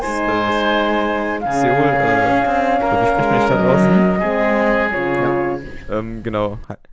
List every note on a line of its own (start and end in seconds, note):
0.00 1.44 G#3
0.00 1.43 D#4
0.00 1.40 C5
0.00 1.40 G#5
1.40 2.10 C#3
1.40 4.21 C#4
1.40 2.81 G#4
1.40 3.49 F5
2.10 2.45 C#4
2.45 2.80 C4
2.81 3.16 A#3
2.81 4.19 A#4
3.16 3.51 G#3
3.49 4.22 F#3
3.49 4.89 D#5
4.19 4.93 G#3
4.19 4.91 C4
4.19 5.59 G#4
4.90 5.64 C#3
4.90 5.61 F4
4.90 5.60 C#5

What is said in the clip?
äh, Seoul, äh, oder wie spricht man nicht das aus? Mhm. Ja. Ähm, genau.